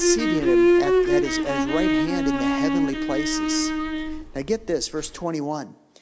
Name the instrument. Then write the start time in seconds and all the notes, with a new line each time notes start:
viola
0.00 F4
0.18 D#4
0.44 F4
0.83 F#4
1.05 F4
1.24 D#4
1.46 C#4
1.67 D#4
2.07 C#4
2.92 D#4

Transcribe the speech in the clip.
seated him at, at, his, at his right hand in the heavenly places now get this, verse 21.